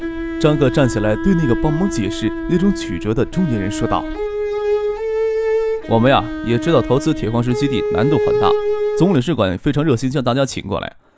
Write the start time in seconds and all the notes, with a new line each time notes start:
0.00 E4
3.31 D#4
4.15 G#4
4.97 A4
5.82 D#4
7.49 G#4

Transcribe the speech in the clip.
张克站起来，对那个帮忙解释那种曲折的中年人说道：“我们呀，也知道投资铁矿石基地难度很大，总领事馆非常热心将大家请过来。